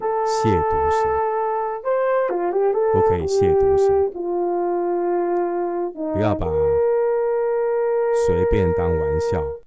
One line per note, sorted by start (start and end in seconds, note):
0.00 1.84 A4
1.84 2.29 C5
2.29 2.52 F4
2.52 2.73 G4
2.73 3.19 A4
3.20 4.11 G4
4.14 5.94 F4
5.94 6.40 D#4
6.42 9.63 A#4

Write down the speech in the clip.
亵渎神，不可以亵渎神。不要把随便当玩笑。